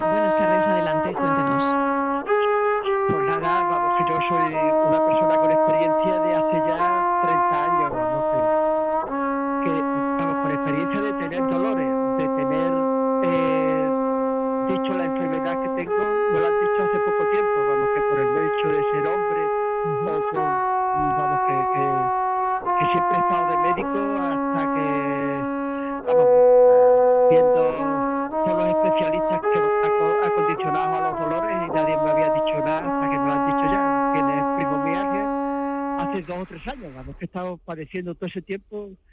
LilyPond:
\new Staff \with { instrumentName = "trombone" } { \time 4/4 \tempo 4 = 53 dis'4 cis'4 gis'8 g'8 f'4 | dis'2 f'4 dis'4 | cis'2 c'2~ | c'2 gis'2~ |
gis'2 fis'2 | f'4 cis'2 b4~ | b8 cis'8 dis'4 gis'4 fis'8 e'8 | dis'4 cis'2. | }